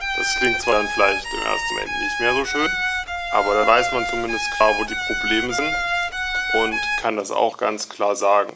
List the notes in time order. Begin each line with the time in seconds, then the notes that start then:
0.00 G5
0.62 G#5
1.23 A#5
1.86 G#5
2.44 F#5
3.06 F5
4.27 G#5
4.87 F#5
5.49 F5
6.11 F#5
6.71 G#5